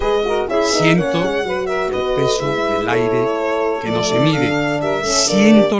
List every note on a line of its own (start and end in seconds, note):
0.00 0.44 G#3
0.00 0.22 G#4
0.00 0.23 B4
0.00 0.47 D#5
0.24 0.48 F#4
0.24 0.49 A#4
0.48 0.71 C#4
0.48 0.72 E4
0.48 0.97 G#4
0.48 0.97 E5
0.71 0.95 B3
0.71 0.96 D#4
0.95 1.19 A#3
0.95 1.44 C#4
0.95 1.45 C#5
0.95 1.66 F#5
1.21 1.43 G#3
1.43 1.91 F#3
1.43 2.38 F#4
1.43 1.67 B4
1.66 1.90 A#4
1.66 1.90 E5
1.90 2.15 B3
1.90 2.86 B4
1.90 2.39 D#5
2.15 2.39 A3
2.38 2.88 G#3
2.38 3.82 E4
2.38 2.87 E5
2.88 3.84 A3
2.88 4.80 A4
2.88 3.85 C#5
3.83 4.08 F3
3.83 4.30 A3
3.83 4.32 D5
4.10 4.32 E3
4.32 4.80 D3
4.32 5.03 D4
4.32 4.80 F5
4.81 5.02 G3
4.81 5.04 A#4
4.81 5.27 E5
5.02 5.26 A3
5.02 5.26 C#4
5.02 5.52 A4
5.26 5.72 A#3
5.26 5.72 D4
5.26 5.72 D5
5.52 5.72 G4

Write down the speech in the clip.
Siento el peso del aire que no se mide. Siento